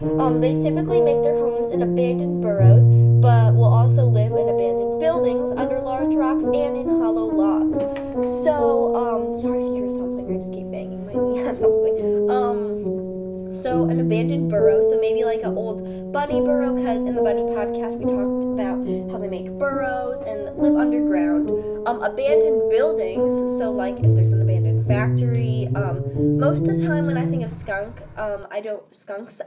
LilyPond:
\new Staff \with { instrumentName = "tuba" } { \time 4/4 \tempo 4 = 70 dis4 ais4 f4 ais,4~ | ais,4 ais4 b8 cis'8 dis'8 b8 | e'8 dis'8 cis'8 b8 ais4 b4 | fis4 b8 a8 gis4 fis4 |
e4 a4 fis4 b4 | ais4 b4 fis4 cis'4 | d'4 gis4 a4 b4 | a,4 b,4 cis8 d8 e4 | }